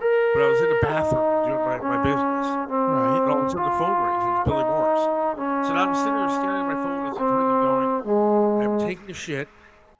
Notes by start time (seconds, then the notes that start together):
0.00 A#4
0.89 D#4
1.81 C#4
2.68 C4
3.56 F4
4.49 D#4
5.36 C#4
7.18 C4
8.04 G#3